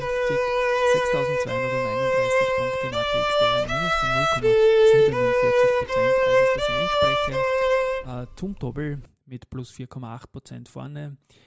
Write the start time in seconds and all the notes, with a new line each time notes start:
0.00 B4
1.47 C5
2.92 D5
3.68 E5
4.41 A4
5.12 B4
5.88 C5
6.57 D5
7.31 C5